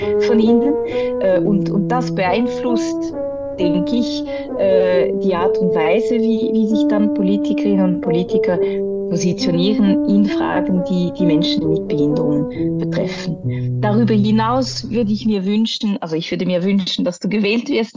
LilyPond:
\new Staff \with { instrumentName = "tuba" } { \time 4/4 \tempo 4 = 134 gis4 ais4 b4 e4~ | e4 b4 e'4 cis'4 | d'4. cis'8 b8 a8 g4 | a2. d'4~ |
d'2 ais8 a8 g4~ | g4 c'4 d'4 e'8 d'8 | cis'4 d'4 g8 a8 b4 | e4 fis4 b,2 | }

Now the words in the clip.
von ihnen. Äh, und, und das beeinflusst, denke ich, äh, die Art und Weise, wie, wie sich dann Politikerinnen und Politiker positionieren in Fragen, die die Menschen mit Behinderungen betreffen. Darüber hinaus würde ich mir wünschen, also ich würde mir wünschen, dass du gewählt wirst